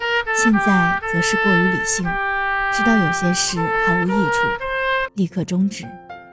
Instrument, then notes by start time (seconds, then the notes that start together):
oboe
0.00 A#4
0.25 A4
0.52 G4
1.01 A4
2.03 G4
3.55 A4
4.07 A#4
4.59 C5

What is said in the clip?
现在则是过于理性，知道有些事毫无益处，立刻终止。